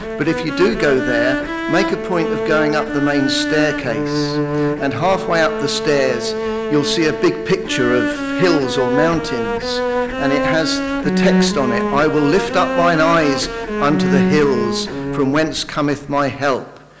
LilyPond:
\new Staff \with { instrumentName = "cello" } { \time 4/4 \tempo 4 = 125 a8 b8 cis'8 a8 d'4 e'4 | a2 d'2 | d2 a2~ | a1 |
d'4 cis'4 b4 ais4 | b4 c'4 cis'4 fis4 | gis4 ais4 c'4 cis'8 c'8 | ais8 gis8 fis4 gis4 cis4 | }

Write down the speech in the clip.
But if you do go there, make a point of going up the main staircase. And halfway up the stairs, you'll see a big picture of hills or mountains. And it has the text on it I will lift up mine eyes unto the hills, from whence cometh my help.